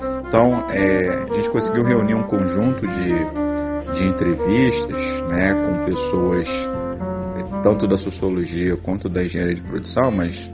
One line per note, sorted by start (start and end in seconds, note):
0.00 0.22 C4
0.22 0.48 F4
0.49 0.75 E4
0.76 1.02 D4
1.06 1.28 C4
1.28 1.54 A#3
1.54 1.79 A3
1.82 2.29 G3
2.29 2.81 C4
2.83 3.08 F4
3.08 3.33 D#4
3.33 3.84 D4
3.85 4.37 C4
4.37 4.89 A#3
4.89 5.41 C4
5.42 5.91 D4
5.91 6.43 B3
6.45 6.96 C4
6.98 7.49 F#3
7.49 8.01 G3